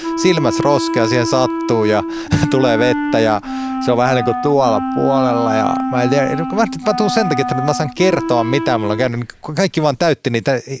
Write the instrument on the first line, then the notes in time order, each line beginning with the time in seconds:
clarinet
0.00 E4
2.26 D4
3.42 C4
3.98 B3
4.54 C4
6.80 B3
7.96 E4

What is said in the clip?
silmässä roskea, siihen sattuu ja tulee vettä ja se on vähän niin kuin tuolla puolella ja mä en tiedä, mä, mä tuun sen takia, että mä saan kertoa sanoa mitään, mulla on käynyt, kaikki vaan täytti niitä